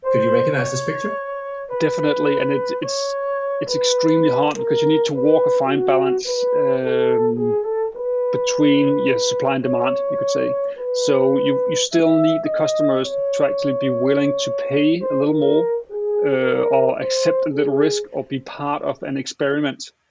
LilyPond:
\new Staff \with { instrumentName = "horn" } { \time 4/4 \tempo 4 = 106 c''4 cis''2 b'4~ | b'4 cis''4. b'4. | ais'4 b'4 fis'4 b'4 | a'4 gis'8 a'8 b'2~ |
b'4 cis''2 b'4~ | b'4 e''4 dis''4 cis''4~ | cis''2~ cis''8 c''8 ais'4 | gis'4 ais'4 c''4 gis'4 | }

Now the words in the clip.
Could you recognize this picture? Definitely, and it, it's it's extremely hard because you need to walk a fine balance um, between your supply and demand, you could say. So you you still need the customers to actually be willing to pay a little more uh, or accept a little risk or be part of an experiment